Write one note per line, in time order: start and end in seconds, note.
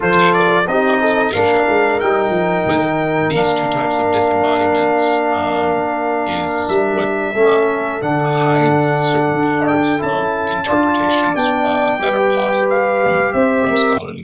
0.00 0.66 F3
0.00 0.63 F4
0.00 0.66 A4
0.00 0.33 C5
0.33 0.66 D5
0.66 1.32 C4
0.66 1.34 D#4
0.66 1.00 G4
0.66 1.32 D#5
1.00 1.34 A4
1.32 1.66 A#3
1.32 2.01 D4
1.32 7.34 A#4
1.32 1.99 F5
1.68 2.01 G#3
2.00 2.29 G3
2.00 3.34 D#4
2.00 3.33 G5
2.29 2.63 F3
2.66 3.31 D#3
3.31 6.64 A#3
3.31 7.34 D4
3.31 6.68 F5
6.68 7.33 G3
6.68 8.01 E5
7.33 8.00 A3
7.33 8.01 C#4
7.33 10.65 A4
8.01 9.32 D3
8.01 9.98 D4
8.01 9.67 F#5
9.32 9.99 D4
9.67 10.01 G5
9.98 10.68 C#4
9.98 10.65 E4
9.98 11.35 A5
10.65 11.35 D4
10.65 11.34 F4
10.65 11.98 D5
11.35 11.99 B3
11.35 11.99 D4
11.35 12.68 G5
11.99 13.32 G3
11.99 13.98 G4
11.99 13.34 B4
12.69 13.32 F5
13.32 13.98 C4
13.32 13.67 C5
13.32 13.98 E5
13.69 13.98 A#4